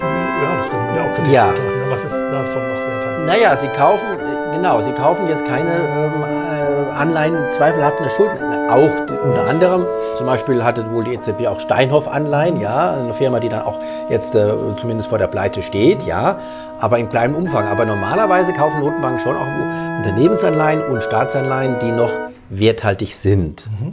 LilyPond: <<
  \new Staff \with { instrumentName = "trumpet" } { \time 4/4 \tempo 4 = 86 c''4 d''2 e''4~ | e''4 g''4 fis''2~ | fis''2~ fis''8 g''8 a''4 | fis''4 e''4 fis''2~ |
fis''1~ | fis''1~ | fis''4 gis''4 a''4 gis''4~ | gis''4 e''4 fis''2 | }
  \new Staff \with { instrumentName = "horn" } { \time 4/4 g'2 b'4 c''4~ | c''4 a'2.~ | a'2 b'4 cis''4 | a'4 b'4 cis''4 b'4~ |
b'1~ | b'1~ | b'1~ | b'4 cis''2 b'8 a'8 | }
  \new Staff \with { instrumentName = "trombone" } { \time 4/4 e'4 d'4 g'2~ | g'4 e'4 d'2~ | d'2. e'4 | d'4 b4 e'2 |
dis'1~ | dis'1~ | dis'4 e'4 fis'4 e'4~ | e'2. dis'4 | }
  \new Staff \with { instrumentName = "tuba" } { \time 4/4 c'4 b4 g4 c'4~ | c'4 cis'4 d'2 | d4 d'8 cis'8 b4 a4 | d'4 gis4 a4 b4~ |
b1~ | b1~ | b4 e'4 dis'4 e'4 | e4 a2 b4 | }
>>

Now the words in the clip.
Ja, das könnte man ja auch kritisch Ja. betrachten. ne? Was ist davon noch werthaltig? Naja, sie kaufen, äh, genau, sie kaufen jetzt keine ähm, äh, Anleihen zweifelhafter Schulden. Auch die, unter anderem, zum Beispiel hatte wohl die EZB auch Steinhoff-Anleihen, ja, eine Firma, die dann auch jetzt äh, zumindest vor der Pleite steht, ja, aber in kleinem Umfang. Aber normalerweise kaufen Notenbanken schon auch Unternehmensanleihen und Staatsanleihen, die noch werthaltig sind.